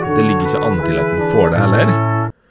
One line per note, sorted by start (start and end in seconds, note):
0.00 0.80 D3
0.00 0.76 F#4
0.00 0.78 A4
0.00 0.41 C#5
0.44 1.54 B4
0.78 1.53 E3
0.78 1.17 E4
0.78 1.54 G#4
1.17 1.55 D4
1.53 2.29 A2
1.53 2.30 C#4
1.53 2.30 E4
1.53 2.30 A4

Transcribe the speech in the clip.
Det ligger ikke an til at den får det heller.